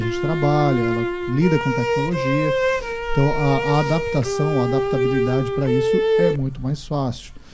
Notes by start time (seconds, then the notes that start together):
0.00 F4
1.40 A#4
2.12 C5
2.80 A#4
4.23 G4
5.66 A4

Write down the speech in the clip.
gente trabalha, ela lida com tecnologia. Então, a, a adaptação, a adaptabilidade para isso é muito mais fácil.